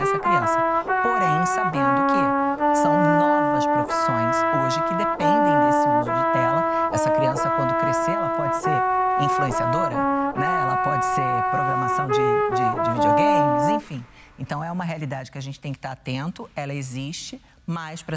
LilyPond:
\new Staff \with { instrumentName = "trombone" } { \time 4/4 \tempo 4 = 139 g'8 f'8 e'4 fis'2 | cis'2 d'2~ | d'4 e'2. | d'2 e'2 |
dis'4 e'2. | fis'2 e'4 cis'4 | fis'1 | gis'4 fis'8 e'8 d'2 | }